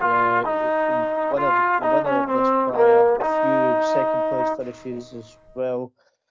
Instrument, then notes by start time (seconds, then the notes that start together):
trombone
0.00 F4
0.44 D#4
1.37 F4
1.82 D#4
2.05 C#4
2.27 C4
2.74 A#3
3.21 D#4